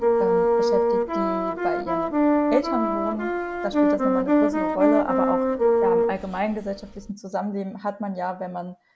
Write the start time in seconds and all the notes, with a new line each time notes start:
0.00 A#3
1.07 E4
1.56 F4
1.85 E4
2.11 D4
2.62 E4
3.18 F4
3.72 D4
3.98 C4
4.26 D4
4.51 D#4
4.78 D4
5.06 C4
5.58 A#3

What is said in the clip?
ähm, beschäftigt, die bei ihren Eltern wohnen. Da spielt das nochmal eine größere Rolle, aber auch ja, im allgemeinen gesellschaftlichen Zusammenleben hat man ja, wenn man